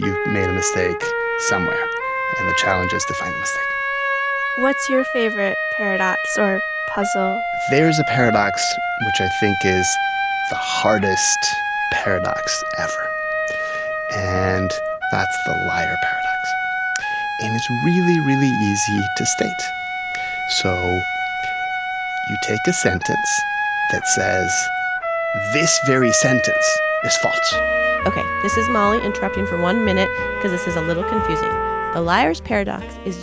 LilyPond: \new Staff \with { instrumentName = "trumpet" } { \time 4/4 \tempo 4 = 60 gis'4 ais'4 c''4 cis''4~ | cis''4 dis''2 f''4~ | f''4 g''4. fis''8 gis''4 | dis''2. fis''4~ |
fis''4 gis''2 fis''4~ | fis''2. gis''4 | fis''4 e''4 dis''4 e''8 dis''8 | cis''4 b'2 a'4 | }